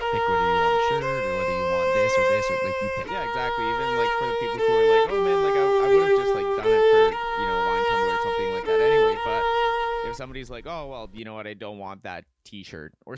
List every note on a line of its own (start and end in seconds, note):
0.00 1.01 A#4
1.01 3.05 C5
3.06 4.58 A#4
4.58 5.08 A4
5.09 6.61 G4
6.63 7.11 A4
7.11 8.64 A#4
8.65 9.15 A4
9.15 10.17 A#4